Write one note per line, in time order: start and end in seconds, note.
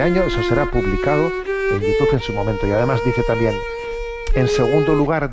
0.00 0.72 F4
0.72 1.45 F#4
1.45 1.81 G4
1.81 2.17 A4
2.18 4.31 A#4
4.31 5.03 G#4